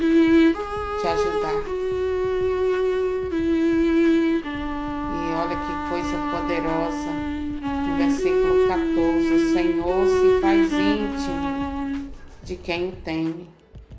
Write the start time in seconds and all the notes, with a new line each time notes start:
0.00 E4
0.54 G#4
1.66 F#4
3.31 E4
4.43 D4
7.62 C#4
8.18 F#4
8.73 E4
9.88 F#4
10.42 E4
10.69 D4
10.97 C#4